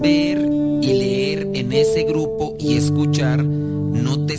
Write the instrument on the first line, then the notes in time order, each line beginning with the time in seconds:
tuba
0.00 D4
0.85 G3
1.71 A3
2.59 D3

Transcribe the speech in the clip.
ver y leer en ese grupo y escuchar no te